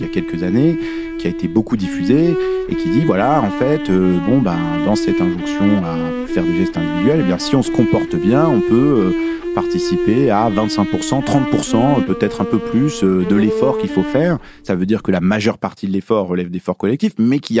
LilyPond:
\new Staff \with { instrumentName = "viola" } { \time 4/4 \tempo 4 = 134 e'1 | cis'4 fis'4 e'4 d'4~ | d'4 cis'4 d'4 e'4 | d'4 b4 e'4 d'4 |
c'8 d'8 e'4 f'2 | e'4 f'2 dis'4~ | dis'4 d'4 c'4 ais4~ | ais4. a16 g16 a4 d'4 | }